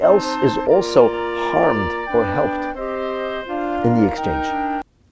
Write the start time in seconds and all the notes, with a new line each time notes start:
0.00 C4 D#4 C5 A5
0.68 A#3 F4 D5 A#5
2.06 B3 D4 G5
2.73 C4 G4 C5 D#5
3.45 D4 F4 F5
3.81 A#4
4.11 D#4 G5
4.48 D4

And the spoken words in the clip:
else is also harmed or helped in the exchange.